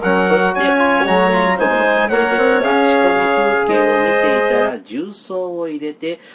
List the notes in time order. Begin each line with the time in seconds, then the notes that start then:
0.00 F#3 C#4 A#4 F#5
0.29 F#4
0.54 C#4 C#5 G#5
0.78 F4
1.05 F#3 F#4 A#5
1.32 F4
1.56 G#3 D#4 C5 G#5
2.09 A#3 A#4 C#5 F#5
2.37 C4
2.63 C#4 G#4 F5
3.15 C#3
3.67 G#3 C5 D#5